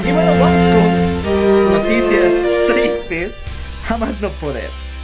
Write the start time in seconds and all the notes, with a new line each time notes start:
0.00 F3 C4 A4 F5
1.22 G3 G4 A#4 D#5
1.81 A3 F4 C5
2.42 A#3 A#4 D5